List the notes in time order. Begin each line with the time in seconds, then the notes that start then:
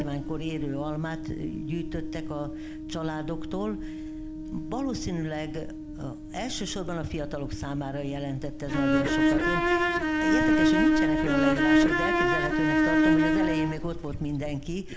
0.00 D#4
8.74 C#4
9.07 D#4
9.40 F4
10.01 D#4
11.27 C#4
11.56 D#4
11.89 F4
12.50 D#4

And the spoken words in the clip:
Iványkor érő almát gyűjtöttek a családoktól. Valószínűleg elsősorban a fiatalok számára jelentett ez nagyon sokat. Én Érdekes, hogy nincsenek olyan leírások, de elképzelhetőnek tartom, hogy az elején még ott volt mindenki,